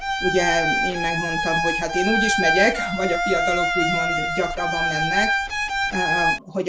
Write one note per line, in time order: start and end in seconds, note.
0.00 0.91 G5
0.93 1.84 G#5
1.88 2.74 G5
2.74 4.56 F5
4.57 5.48 G5
5.50 5.69 G#5
5.69 5.91 G5
5.93 6.38 G#5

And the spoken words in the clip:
ugye én megmondtam, hogy hát én úgy is megyek, vagy a fiatalok úgymond gyakrabban mennek, hogy